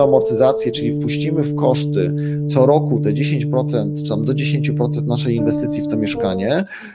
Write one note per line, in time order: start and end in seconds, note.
0.00 0.74 A3
0.74 5.36 D3
5.36 6.13 D4
6.14 6.50 A#3